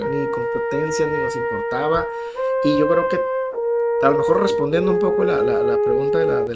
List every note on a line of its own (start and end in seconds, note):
0.01 2.35 A#4
2.35 3.52 C5
3.53 4.71 A#4
4.71 6.47 G#4